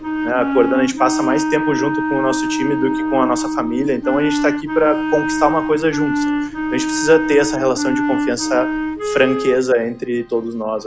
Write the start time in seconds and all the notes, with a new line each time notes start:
0.00 D#4
0.32 C#4
0.93 D#4
4.00 D4
4.64 D#4
5.88 D4
6.51 D#4
7.73 D4
8.35 D#4
8.96 G#4